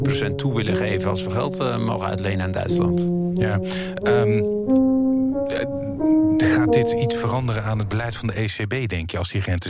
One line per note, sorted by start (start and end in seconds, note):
0.00 0.67 C#3
0.67 2.67 F#3
2.68 3.35 F3
3.35 4.01 F#3
4.01 4.67 G#3
4.67 5.32 C4
5.32 5.98 C#4
5.99 6.66 D#4
6.67 7.33 A#3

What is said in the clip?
3% toe willen geven als we geld uh, mogen uitlenen aan Duitsland. Ja, um, gaat dit iets veranderen aan het beleid van de ECB, denk je, als die rente